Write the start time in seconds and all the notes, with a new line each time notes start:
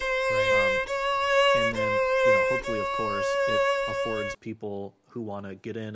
0.00 C5
0.86 C#5
1.74 C5
2.63 C#5